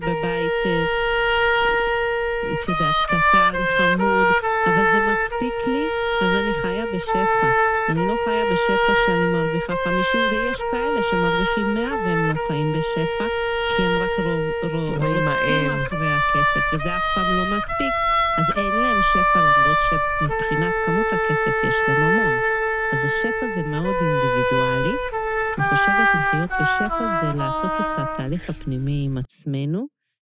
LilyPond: \new Staff \with { instrumentName = "oboe" } { \time 4/4 \tempo 4 = 68 ais'2. dis''8 d''8 | c''8 ais'8 a'4 ais'2 | a'4 ais'2 c''4 | ais'4. a'8 ais'2~ |
ais'4 c''4 d''4 dis''4 | e''4 d''2 a'4~ | a'2. b'4~ | b'8 a'8 g'4 fis'8 e'8 dis'4 | }